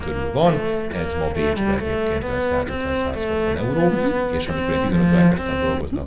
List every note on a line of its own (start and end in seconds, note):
0.00 0.44 A#3
0.46 0.91 A3
0.92 1.35 A#3
1.35 1.56 A3
1.56 1.78 G3
1.79 2.22 A3
2.22 2.66 B3
2.68 3.13 C4
3.14 3.57 A3
3.57 4.46 B3
4.48 4.92 C4
4.92 5.36 F3
5.37 5.81 C4